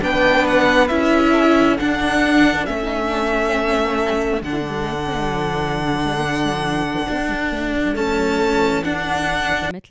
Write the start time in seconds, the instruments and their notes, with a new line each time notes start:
0.00 cello B3, viola D4, violin B4 G5
0.47 violin F#5
0.88 cello C#4, viola E4, violin E5
1.35 violin A4
1.79 viola D4, cello D4, violin F#5
2.65 cello A3, viola C#4, violin E5
4.42 cello D3, viola D4, violin F#5
7.08 cello D4
7.94 viola A3, cello C#4, violin A5
8.84 viola D4, cello D4, violin F#5